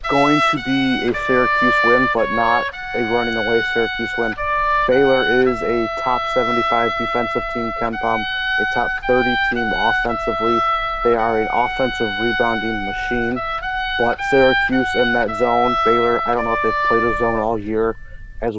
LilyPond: \new Staff \with { instrumentName = "oboe" } { \time 4/4 \tempo 4 = 110 e''4 fis''4 d''2 | cis''4 fis''2. | d''4 fis''4 e''2~ | e''2~ e''8 fis''4.~ |
fis''8 g''4 fis''4 e''4.~ | e''8 fis''2.~ fis''8~ | fis''8 e''8 fis''4 g''4 fis''4 | e''2 d''2 | }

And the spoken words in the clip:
going to be a Syracuse win, but not a running away Syracuse win. Baylor is a top 75 defensive team, KenPom, a top 30 team offensively. They are an offensive rebounding machine. But Syracuse in that zone, Baylor, I don't know if they've played a zone all year. As